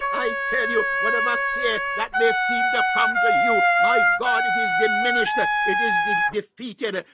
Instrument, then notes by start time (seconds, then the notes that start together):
trumpet
0.00 C#5
2.12 F#5
3.14 F5
4.23 F#5
5.24 G#5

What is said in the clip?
I tell you, whatever fear that may seem to come to you, my God, it is diminished, it is de- defeated.